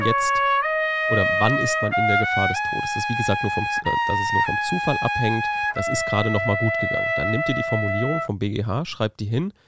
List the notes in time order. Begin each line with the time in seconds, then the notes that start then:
0.00 C#5
0.62 D#5
1.91 F5
2.23 F#5
2.54 G#5
3.84 A#5
4.46 G#5
5.75 E5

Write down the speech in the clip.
jetzt oder wann ist man in der Gefahr des Todes. Das ist wie gesagt nur vom, äh, dass es nur vom Zufall abhängt. Das ist gerade nochmal gut gegangen. Dann nehmt ihr die Formulierung vom BGH, schreibt die hin